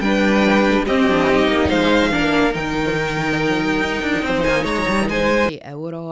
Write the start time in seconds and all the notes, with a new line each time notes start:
0.00 G3 D4 B4 G5
0.85 C4 G4 D#5
1.09 D4
1.28 D#4
1.47 A#3
1.68 G#3 C5 F5
2.11 A#3 D4 A#4
2.52 D#3 D#4 G5
3.81 D#4
4.02 D4
4.22 C4 C5
4.43 A#3 G#5
4.62 G#3 C#5 A#5
4.88 G3
5.08 G#3 C5 G#5